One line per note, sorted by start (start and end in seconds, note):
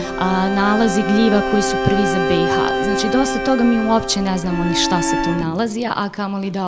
0.00 4.43 C4
0.00 4.45 G4
0.00 5.43 E5
0.00 4.44 G5
4.45 5.43 C#4
4.45 5.43 E4
4.45 5.43 A5